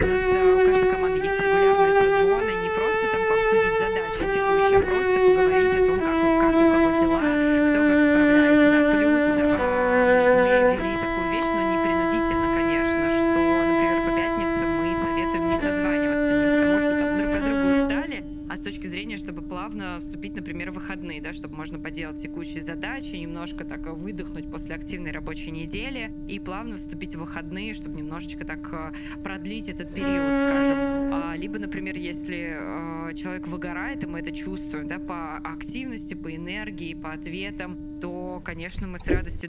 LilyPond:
\new Staff \with { instrumentName = "cello" } { \time 4/4 \tempo 4 = 50 fis'4 g'4 a'4. g'8 | fis'4 e'4 d'2 | b4 e'2.~ | e'4 d'4. cis'8 d'4~ |
d'1~ | d'1~ | d'4 cis'4 d'2~ | d'1 | }